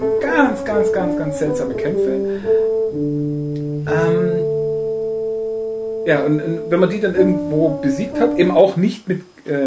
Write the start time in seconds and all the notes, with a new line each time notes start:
0.00 A3
0.27 B3
0.47 C#4
0.71 A3
0.98 D4
1.21 C#4
1.46 B3
1.73 A3
1.92 G3
2.44 A3
2.92 D3
3.86 A3
7.16 D4
7.63 C#4
8.12 D4